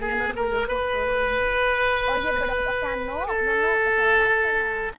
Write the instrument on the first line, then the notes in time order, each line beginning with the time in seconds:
oboe
0.00 G#4
0.35 A#4
0.67 B4
3.27 A4